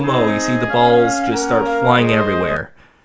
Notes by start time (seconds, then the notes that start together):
0.00 C4 D#4 G#4
0.07 D#5
0.65 C#4 F5
1.30 A#3 A#4 F#5
1.65 F5
1.94 G#3 G#4 C5 D#5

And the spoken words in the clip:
mo. You see the balls just start flying everywhere.